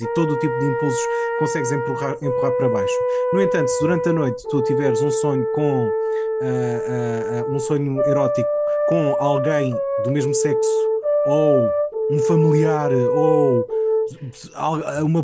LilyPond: \new Staff \with { instrumentName = "horn" } { \time 4/4 \tempo 4 = 136 ais'1~ | ais'4 b'2.~ | b'2 a'2~ | a'1~ |
a'2 d''2~ | d''2 cis''4 a'4~ | a'4 d''2 a'4~ | a'4 b'2 a'4 | }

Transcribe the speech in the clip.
e todo o tipo de impulsos consegues empurrar, empurrar para baixo. No entanto, se durante a noite tu tiveres um sonho com ah, ah, um sonho erótico com alguém do mesmo sexo ou um familiar ou al- uma